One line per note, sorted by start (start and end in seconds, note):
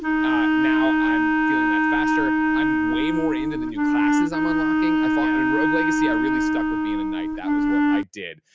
0.00 3.71 D#4
3.73 4.29 D4
4.29 7.38 D#4
7.43 8.03 D4